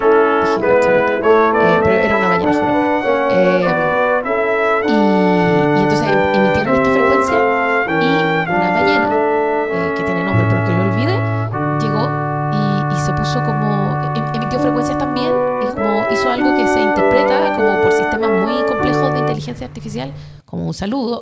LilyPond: <<
  \new Staff \with { instrumentName = "trumpet" } { \time 4/4 \tempo 4 = 99 a'4 b'4 cis''8 d''8 e''4 | fis''2 d''4 e''4 | fis''2 g''4 e''4 | f''4 g''4 f''4 e''4~ |
e''2. d''4~ | d''1~ | d''2 e''4 fis''4 | e''8 fis''16 g''16 fis''4 e''8 d''4. | }
  \new Staff \with { instrumentName = "horn" } { \time 4/4 e'2. a'4~ | a'8 b'8 cis''4 b'4 a'4~ | a'2 b'4 g'4 | a'4 ais'4 a'2~ |
a'1~ | a'1~ | a'4 b'4 a'8 g'8 fis'4 | b'4 a'2. | }
  \new Staff \with { instrumentName = "trombone" } { \time 4/4 cis'4 b4 a4. e'8 | d'4 cis'4 fis'4 e'4 | d'2. c'4~ | c'4 cis'4 d'2 |
cis'2. fis'4~ | fis'1~ | fis'2 e'4 d'4~ | d'2 cis'4 fis'4 | }
  \new Staff \with { instrumentName = "tuba" } { \time 4/4 a4 gis4 a8 b8 cis'4 | d'4 ais4 b4 cis'4 | d'4 d4 g4 c'8 ais8 | a4 e4 f8 g8 a4~ |
a4 a,2 d4~ | d1 | d'4 b4 cis'4 d'4 | g4 a2 d4 | }
>>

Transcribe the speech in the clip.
Dije cachalote, eh, pero era una ballena jorobada. Y, y entonces em- emitieron esta frecuencia y una ballena, eh, que tiene nombre pero que lo olvide, llegó y, se puso como, em- emitió frecuencias también y como hizo algo que se interpreta como por sistemas muy complejos de inteligencia artificial, como un saludo.